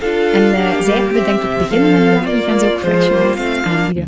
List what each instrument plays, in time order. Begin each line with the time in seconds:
0.00 cello D4, viola F4, violin A4 F5
0.55 cello A#3, viola D4, violin G4
0.83 cello G3, viola A#3
1.11 viola C4, cello C4, violin E5
1.42 cello C3
1.69 cello F3, violin A4 F5
2.22 cello A#3, viola A#3, violin F4 D5
2.81 cello F3, viola G#3, violin C5
3.09 cello G3, viola A#3
3.36 cello A3, viola C4, violin F5
3.63 cello A#3, viola D4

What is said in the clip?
En eh, zij hebben, denk ik, begin januari gaan ze ook fractionized aanbieden.